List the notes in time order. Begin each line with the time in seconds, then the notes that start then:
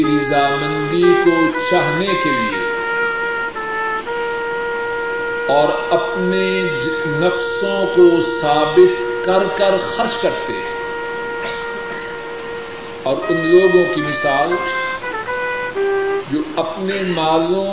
0.03 G#4
1.01 G4
1.25 C5
1.53 B4
2.06 C5
2.51 A#4
3.54 A4
4.05 A#4
13.21 D#5
13.97 D5
14.50 C5
15.01 B4
15.12 A4
15.26 B4
15.75 G4